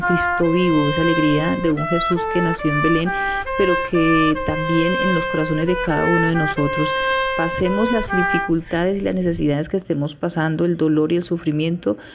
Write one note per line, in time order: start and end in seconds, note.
0.00 0.42 F4
0.42 1.73 C5
1.76 2.15 E5
2.15 2.58 A4
2.58 3.02 D5
3.05 3.45 G4
3.45 3.89 C5
3.93 4.34 D5
4.34 5.66 C5
5.66 5.88 B4
5.88 6.32 A4
6.33 6.55 G4
6.56 7.63 C5
7.63 8.07 B4
8.07 8.51 G4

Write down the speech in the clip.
Cristo vivo, esa alegría de un Jesús que nació en Belén, pero que también en los corazones de cada uno de nosotros pasemos las dificultades y las necesidades que estemos pasando, el dolor y el sufrimiento,